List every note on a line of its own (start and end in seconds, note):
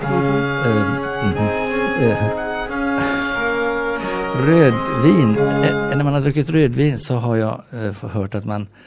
0.00 0.67 C#3
0.00 1.35 C#4
0.00 3.33 G#4
0.00 1.00 F5
0.67 1.33 C#4
1.02 1.34 F#5
1.34 2.67 C4
1.34 1.68 D#4
1.34 2.34 G#5
1.69 2.02 C#4
2.02 2.68 D#4
2.36 2.69 F#5
2.68 3.35 C#4
2.68 4.68 C#4
2.68 3.99 F5
3.33 4.00 A#3
3.33 4.67 A#4
3.99 4.67 F#3
3.99 5.33 D#5
4.69 5.34 G#3
4.69 5.34 C4
4.69 6.03 G#4
5.34 6.01 C#3
5.34 6.01 G#3
5.34 6.03 F5